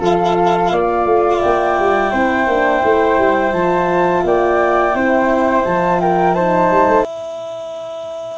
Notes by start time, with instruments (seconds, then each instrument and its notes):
0.00 tuba F3, horn F4, flute A4 F5
0.71 tuba A#3, flute D5
1.05 tuba A3
1.41 tuba A#3, flute G5
1.79 tuba G3
2.11 tuba C4, horn E4, flute C5
2.46 tuba A#3, horn D4
2.82 tuba A3, horn E4
3.17 tuba G3
3.52 tuba F3, horn F4, flute A5
4.24 tuba A#3, flute D5 G5
4.94 tuba C4, horn E4, flute C5
5.64 tuba F3, horn F4, flute A5
6.00 flute A#4 G5
6.33 horn D#4, flute C5 A5
6.70 tuba G3
6.88 tuba A3